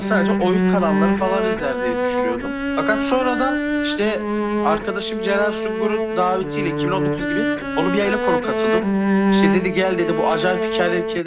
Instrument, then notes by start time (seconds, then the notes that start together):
cello
0.00 G3
0.42 F#3
0.78 G3
1.19 A3
1.59 B3
2.40 C#4
3.19 D4
4.00 G#3
4.81 A3
6.41 D3
7.18 D4
7.60 C#4
8.03 B3
8.43 A3
8.82 G3
9.57 A3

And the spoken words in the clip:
sadece oyun kanalları falan izler diye düşünüyordum. Fakat sonradan işte arkadaşım Ceren Sungur'un davetiyle 2019 gibi onu bir yayına konuk katıldım. İşte dedi gel dedi bu acayip hikayeleri ki